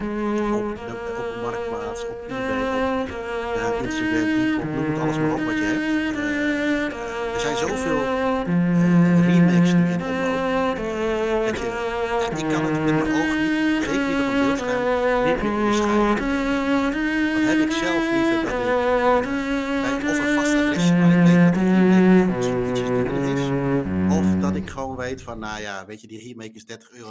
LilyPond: \new Staff \with { instrumentName = "cello" } { \time 4/4 \tempo 4 = 78 gis4 ais2 c'4 | ais4 dis'4 dis4 dis'4 | d'4 ais4 c'4 f4~ | f4 c'4 a4 ais4 |
dis4 dis'4 cis'4 b4 | gis4 cis'4 dis'4 e'4 | b4 cis'4 d'4 f4 | fis4 b,4 cis4 fis,4 | }